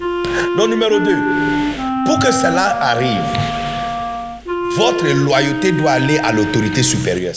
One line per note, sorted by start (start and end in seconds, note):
0.00 0.86 F4
0.89 1.75 D4
1.75 2.64 C4
2.64 4.40 A#3
4.45 5.30 F4
5.30 7.06 D#4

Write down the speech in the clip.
Non, numéro 2. Pour que cela arrive, votre loyauté doit aller à l'autorité supérieure.